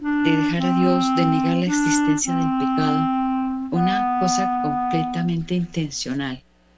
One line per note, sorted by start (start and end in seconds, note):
0.00 0.55 D4
0.56 1.65 C4
1.65 2.20 D4
2.24 3.71 C4
3.71 5.36 B3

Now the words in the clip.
de dejar a Dios, de negar la existencia del pecado, una cosa completamente intencional,